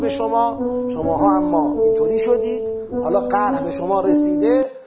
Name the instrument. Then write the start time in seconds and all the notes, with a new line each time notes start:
tuba
0.00 C#4
0.58 B3
1.02 C#4
1.17 D4
1.74 A3
2.91 B3
3.48 C#4
4.04 D4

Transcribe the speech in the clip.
به شما. شماها اما اینطوری شدید. حالا قرح به شما رسیده.